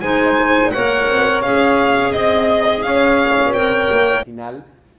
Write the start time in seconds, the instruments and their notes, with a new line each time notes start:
0.00 double bass G#3, clarinet D#4, saxophone C5, violin G#5
0.71 double bass A#3, clarinet A#4, saxophone C#5, violin F#5
1.06 double bass C4
1.42 double bass C#4, clarinet G#4, violin F5
2.11 double bass C4, violin D#5, saxophone D#5
2.82 double bass C#4, saxophone C#5, violin F5
3.52 double bass C4, clarinet A#4, violin G5
3.90 double bass A#3